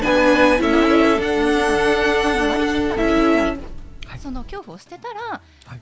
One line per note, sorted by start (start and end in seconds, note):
0.00 0.60 B3
0.00 0.58 D4
0.00 0.60 B4
0.00 0.60 G#5
0.58 1.18 C#4
0.58 1.16 E4
0.58 3.54 A4
0.58 1.20 E5
1.18 2.94 D4
1.18 2.95 D4
1.18 2.96 F#5
2.96 3.58 C#4
2.96 3.55 E4
2.96 3.55 E5